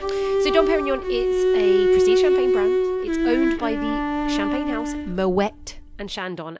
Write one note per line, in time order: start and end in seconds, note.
0.00 1.02 G4
1.02 3.07 F#4
3.07 3.58 E4
3.60 5.15 D4